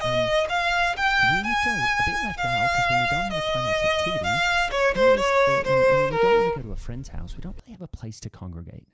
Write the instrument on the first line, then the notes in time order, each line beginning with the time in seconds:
violin
0.00 D#5
0.49 F5
0.96 G5
1.43 G#5
2.37 F5
3.30 D#5
4.23 F5
4.71 C#5
4.95 C5
5.17 C#5
5.64 C5
6.10 A#4